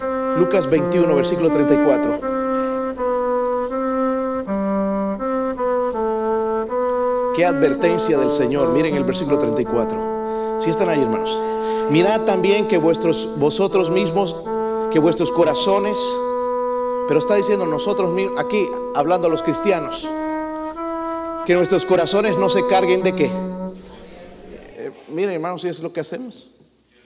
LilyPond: \new Staff \with { instrumentName = "bassoon" } { \time 4/4 \tempo 4 = 81 c'4 f4 d'4 c'4 | b4 c'4 g4 c'8 b8 | a4 b4 cis'8 a8 d8 e8 | fis8 d8 a2.~ |
a2~ a8 e4 a8~ | a8 b2.~ b8~ | b2 e'4 dis'4 | e'4 fis'4 b4 fis4 | }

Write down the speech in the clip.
Lucas 21, versículo 34. Qué advertencia del Señor. Miren el versículo 34. Si están ahí, hermanos. Mirad también que vuestros, vosotros mismos, que vuestros corazones pero está diciendo nosotros aquí, hablando a los cristianos, que nuestros corazones no se carguen de qué. Eh, miren, hermanos, es lo que hacemos.